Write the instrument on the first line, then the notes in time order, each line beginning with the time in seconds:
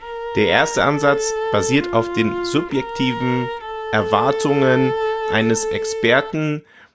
violin
0.00 A#4
0.86 A4
1.79 F4
2.72 A#4
3.60 A4